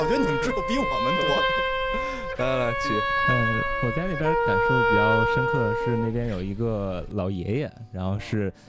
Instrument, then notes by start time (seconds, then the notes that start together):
oboe
0.00 A#4
0.48 C5
2.37 C#5
4.23 A#4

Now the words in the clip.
我觉得你们知道比我们多。来来来，起，呃，我在那边感受比较深刻的是那边有一个老爷爷，然后是